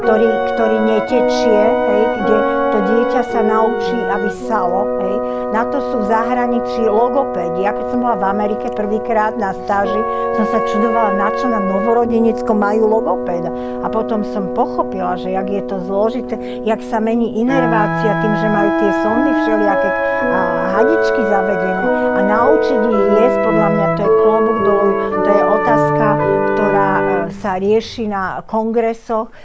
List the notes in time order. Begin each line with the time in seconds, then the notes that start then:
0.00 A#3 F#4 C#5 F#5
0.57 E4
1.08 B3 D#4 B4
2.19 A#3 C#4 C#5
2.74 B4
3.26 G#3 F#4 A#4
3.84 F#3
4.36 B3 B4 D#5
9.81 A#3 C#5
12.00 B3 B4 D#5
17.46 E3 E4 G#5
18.55 E4
19.13 D#4
19.65 C#4 C#5
20.20 B3
20.73 A3 F#5
21.80 B3 D#4 B4
22.42 A3
22.91 G3 E4 E5
23.47 E3
24.01 A3 A4 C#5
24.58 G3
25.11 F#3 D4 D5
25.66 D3
26.18 G3 B4
26.70 G4